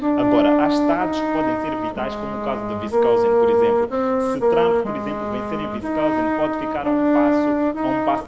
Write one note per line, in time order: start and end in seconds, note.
0.00 0.97 D4
0.97 1.94 D#4
1.95 2.91 G#3
2.91 3.88 A#3
3.89 4.38 C4
4.40 4.83 A#3
4.83 5.80 G#3
5.81 6.78 D#4
6.82 7.74 D4
7.74 8.23 D#4